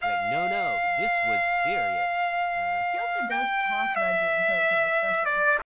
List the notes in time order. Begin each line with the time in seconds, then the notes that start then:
0.01 F5
3.30 G5
3.95 E5
5.25 D5